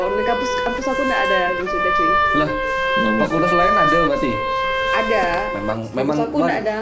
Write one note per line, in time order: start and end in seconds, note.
0.00 0.81 B4
0.81 1.63 C5
1.65 2.46 D5
2.46 3.28 C5
3.30 4.10 D5
4.10 5.75 C5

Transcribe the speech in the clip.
Online kampus kampus aku nggak ada wisuda cuy. Lah, fakultas lain ada berarti. Ada. Memang Kampus memang aku Wan, ada.